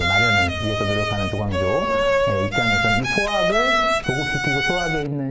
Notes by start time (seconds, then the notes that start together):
0.00 F5
0.48 D#5
1.51 C#5
2.51 F5
3.03 G#5
3.27 D#5
3.52 E5
4.03 F#5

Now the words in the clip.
마련을 위해서 노력하는 조광조의 입장에서는 이 소학을 보급시키고 소학에 있는